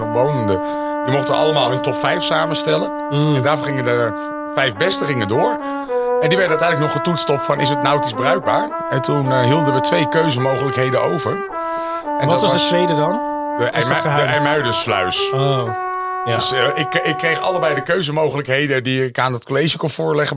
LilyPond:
\new Staff \with { instrumentName = "trombone" } { \time 4/4 \tempo 4 = 107 d'1~ | d'1~ | d'8 cis'4 d'8 cis'8 b4 e'8~ | e'4. d'4 c'8 d'8 e'8~ |
e'8 d'2 g'4.~ | g'8 e'4 d'2~ d'8~ | d'8 e'4 d'8 e'8 fis'8 g'4 | fis'1 | }